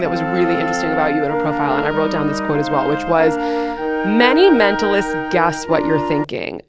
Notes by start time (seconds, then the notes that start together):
0.00 F3 C4 A4 F5
1.27 A#3 D4 A#4
1.61 A3
1.89 G3 D#4 D#5
2.51 G#3 C5 F5
3.15 A#3 D4 A#4
3.76 D#3 D#4 G5
5.64 D4 F4 A#5